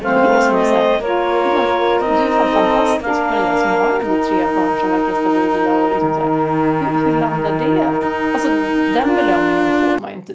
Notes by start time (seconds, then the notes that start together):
0.00 A3 C4 C5 F5
0.52 D#5
0.99 A#3 F4 A#4 C#5
1.99 C4 D#4 D#5
2.48 A4
3.00 A#3 D4 A#4 F5
4.00 D#4 G5
6.02 D#3
8.01 D#4
9.01 D4 F4